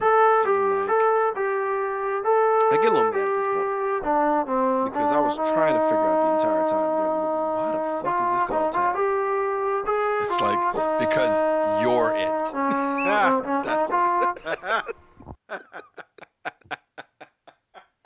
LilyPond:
\new Staff \with { instrumentName = "trombone" } { \time 4/4 \tempo 4 = 134 a'4 g'4 a'4 g'4~ | g'4 a'2 g'4~ | g'4 d'4 c'4 d'4 | dis'1~ |
dis'2 f'4 dis'8 f'8 | g'2 gis'4 f'4 | dis'1 | cis'4. c'8 cis'8 dis'8 f'4 | }